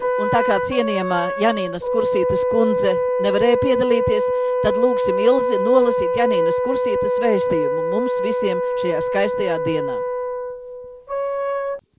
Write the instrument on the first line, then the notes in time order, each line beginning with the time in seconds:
horn
0.00 B4
0.70 C#5
1.80 B4
11.07 C#5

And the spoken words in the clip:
Un tā kā cienījamā Janīnas Kursītas kundze nevarēja piedalīties, tad lūksim Ilzi nolasīt Janīnas Kursītas vēstījumu mums visiem šajā skaistajā dienā.